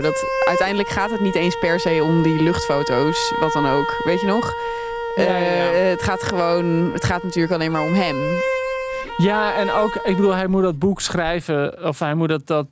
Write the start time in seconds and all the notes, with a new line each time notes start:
0.00 C5
0.67 A#4
7.74 C5
9.07 A#4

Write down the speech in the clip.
Dat uiteindelijk gaat het niet eens per se om die luchtfoto's, wat dan ook. Weet je nog? Ja, ja, ja. Eh, het gaat gewoon, het gaat natuurlijk alleen maar om hem. Ja, en ook, ik bedoel, hij moet dat boek schrijven, of hij moet dat, dat,